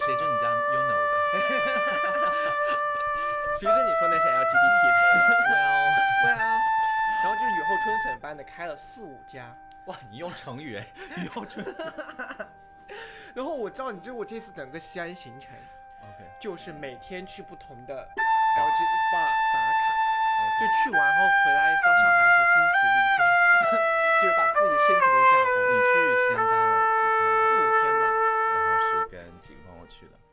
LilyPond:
\new Staff \with { instrumentName = "trumpet" } { \time 4/4 \tempo 4 = 66 d''1 | e''4 f''4 g''4 a''4~ | a''4 g''2.~ | g''1~ |
g''1 | a''2. g''4 | f''4 g''8 f''8 e''4 d''8 c''8 | b'4 a'2. | }